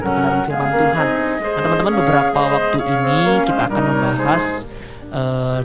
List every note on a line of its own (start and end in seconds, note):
0.00 0.48 F#3
0.00 0.47 C#4
0.00 0.46 A#4
0.00 0.49 F#5
0.48 0.71 G#3
0.48 0.70 B3
0.48 1.41 G#4
0.48 0.94 F5
0.70 0.94 A#3
0.70 0.93 C#4
0.94 1.39 C4
0.94 1.40 D#4
0.94 1.87 D#5
1.39 1.85 G#3
1.39 3.25 G#4
1.39 1.85 C5
1.85 2.32 C#4
1.85 2.32 C#5
1.85 2.33 F5
2.32 2.78 G#3
2.32 2.78 C5
2.32 2.78 D#5
2.78 3.02 C#4
2.78 3.47 C#5
2.78 3.70 F5
3.02 3.24 C4
3.24 3.47 A#3
3.24 3.70 C#4
3.47 3.68 G#3
3.47 3.69 C5
3.68 4.14 G3
3.68 4.62 D#4
3.68 4.15 A#4
3.68 3.92 D#5
3.92 4.15 C#5
4.17 4.63 G#3
4.17 4.63 G#4
4.17 4.63 C5